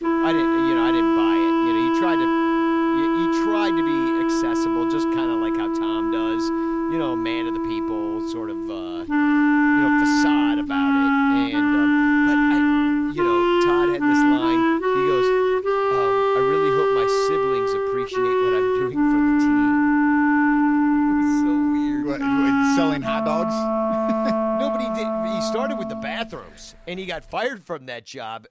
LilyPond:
\new Staff \with { instrumentName = "clarinet" } { \time 4/4 \tempo 4 = 73 e'1~ | e'1~ | e'2. d'4~ | d'4 cis'4 d'2 |
f'4 d'8 e'8 fis'4 g'4~ | g'2 fis'4 d'4~ | d'2. cis'4 | a1 | }